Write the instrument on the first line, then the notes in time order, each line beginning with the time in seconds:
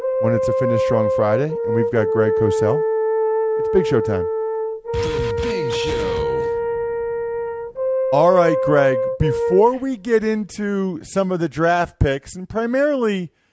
horn
0.00 C5
1.47 A#4
1.94 A4
4.84 A#4
7.75 C5
9.20 A#4